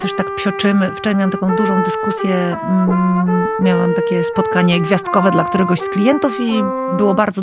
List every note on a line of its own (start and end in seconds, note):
0.00 1.44 G4
1.48 2.17 A4
2.17 2.51 G4
2.51 2.88 E4
2.89 3.26 F4
3.26 3.62 A4
3.62 4.33 A#4
4.33 4.70 A4
4.71 5.04 G4
5.04 5.77 F4
5.79 6.49 G4
6.49 7.21 C4